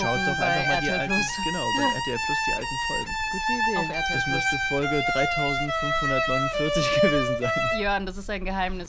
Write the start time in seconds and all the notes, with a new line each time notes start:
0.00 G5
1.09 G#5
1.28 A#5
2.15 A5
2.61 A#5
3.06 A5
3.93 G5
4.81 F5
5.67 E5
6.53 D5
7.41 E5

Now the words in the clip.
Schaut doch einfach mal RTL die alten, genau, bei ja. RTL Plus die alten Folgen. Gute Idee. Auf RTL das müsste Folge 3549 gewesen sein. Jörn, das ist ein Geheimnis.